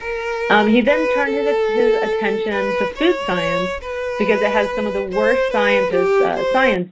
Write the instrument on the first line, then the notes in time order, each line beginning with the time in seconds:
violin
0.00 A#4
0.85 B4
1.25 A4
2.50 B4
2.95 C#5
3.81 B4
5.11 C5
5.50 B4
5.90 G4
6.36 C5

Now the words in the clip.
Um, he then turned his, his attention to food science because it has some of the worst scientists, uh, science